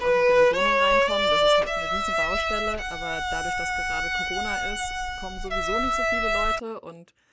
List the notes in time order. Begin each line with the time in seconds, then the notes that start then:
0.00 B4
0.53 C#5
1.08 D5
1.66 E5
2.78 F#5
5.49 E5